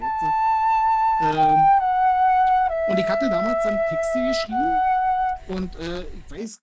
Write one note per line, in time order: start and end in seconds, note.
0.00 1.34 A5
1.35 1.79 G5
1.79 2.68 F#5
2.68 4.47 E5
4.49 5.39 F#5